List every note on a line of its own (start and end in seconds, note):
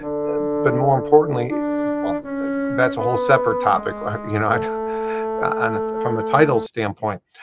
0.00 1.48 D3
1.48 2.22 D4
2.23 2.97 C#4
2.97 3.71 B3
3.71 4.45 G#3
4.46 6.66 A3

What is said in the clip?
uh, but more importantly, well, that's a whole separate topic. You know, on from a title standpoint.